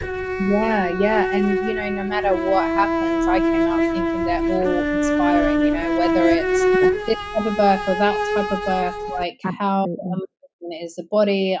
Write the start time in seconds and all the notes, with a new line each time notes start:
0.02 F#4
2.30 E4
4.64 D4
5.80 E4
6.38 F#4
6.92 G#4